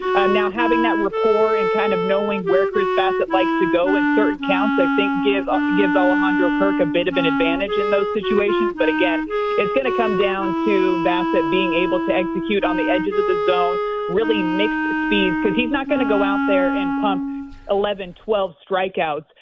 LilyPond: \new Staff \with { instrumentName = "clarinet" } { \time 4/4 \tempo 4 = 110 fis'4 e'4 a'2~ | a'8 g'8 fis'4 e'4 d'4 | cis'2 d'2~ | d'4 cis'4 gis'4 fis'8 f'8 |
dis'4 gis'4 fis'4 e'4~ | e'2. dis'4 | gis'2 dis'2~ | dis'4 cis'2. | }